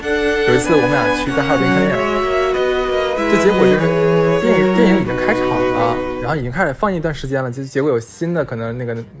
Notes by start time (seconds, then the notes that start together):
0.00 D4 A4 F#5
0.63 B3 B4 G#5
1.25 A#3 C#4 C#5 F#5
1.59 F#3
1.88 G#3 F#4 E5
2.22 A#3
2.51 B3 B4 D#5
2.88 A#3
3.16 G#3 E4 E5
3.46 F#3 F#4 D#5
3.78 E3 G#4 C#5
4.42 F#3 F#4 A#4
4.74 E4
5.04 B2 D#4 F#4 B4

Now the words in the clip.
有一次我们俩去在哈尔滨看电影，就结果就是电影电影已经开场了，然后已经开始放映一段时间了，就结果有新的可能那个